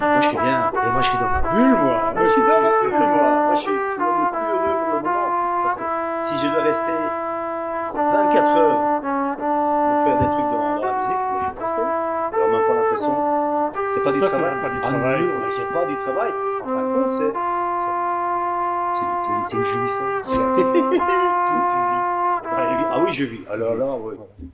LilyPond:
\new Staff \with { instrumentName = "trombone" } { \time 4/4 \tempo 4 = 83 d'8 e'8 fis'4 e'4 a'4 | d'4 g'8 f'8 e'4 f'4 | e'2. d'4~ | d'8 cis'8 d'2 fis'4 |
e'4 a'4 d'4 g'4~ | g'2. c'4 | f'2. g'4 | c'4 f'2 e'4 | }